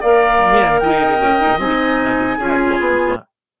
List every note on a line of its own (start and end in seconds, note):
0.00 0.82 A#3
0.00 1.60 A#4
0.00 0.79 D5
0.00 0.79 F5
0.79 1.19 D#4
0.79 2.37 D#5
0.79 1.58 G5
1.19 1.39 C#4
1.40 1.58 D#4
1.58 2.37 C4
1.58 2.38 D#4
1.58 3.16 G#5
2.37 2.78 C#4
2.37 3.16 F4
2.37 3.16 G#4
2.79 3.16 B3